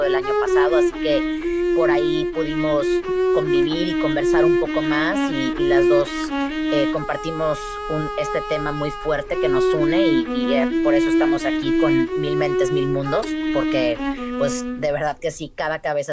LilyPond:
\new Staff \with { instrumentName = "viola" } { \time 4/4 \tempo 4 = 129 fis'8 gis'8 fis'8 f'8 dis'4 f'4~ | f'4 dis'4 f'8 fis'4 f'8 | dis'4 f'4 dis'4 cis'8 dis'8 | f'4 dis'8 cis'8 dis'4 gis'4~ |
gis'1 | fis'4 e'4 b4 e'4~ | e'8 dis'8 e'4 fis'2 | gis'8 dis'4. cis'8 b4. | }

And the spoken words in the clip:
del año pasado, así que por ahí pudimos convivir y conversar un poco más y, las dos eh, compartimos un, este tema muy fuerte que nos une y, y eh, por eso estamos aquí con Mil Mentes, Mil Mundos, porque pues de verdad que sí, cada cabeza